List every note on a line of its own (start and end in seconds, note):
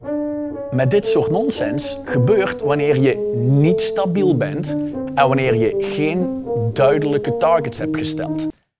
0.03 0.53 D4
0.53 1.02 C#4
1.02 1.54 A3
1.57 1.81 D4
1.81 2.07 C#4
2.08 2.60 B3
2.60 3.12 A3
3.12 3.63 G#3
3.63 4.14 A3
4.14 4.66 D3
4.66 4.92 D4
4.93 5.16 C4
5.16 5.42 B3
5.45 5.70 A3
5.70 6.18 G3
6.18 6.44 C4
6.46 6.72 A#3
6.76 7.23 G#3
7.23 7.75 A#3
7.78 8.25 D#3
8.25 8.50 D#4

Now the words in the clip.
Met dit soort nonsens gebeurt wanneer je niet stabiel bent en wanneer je geen duidelijke targets hebt gesteld.